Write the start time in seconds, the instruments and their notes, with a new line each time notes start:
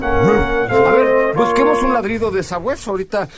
0.00 tuba A#3, trombone C#4, horn A#4, trumpet F#5
0.68 tuba A3, trombone C4, horn C5, trumpet F5
1.00 trumpet D#5
1.34 tuba A#3, trombone F4, horn A#4, trumpet C#5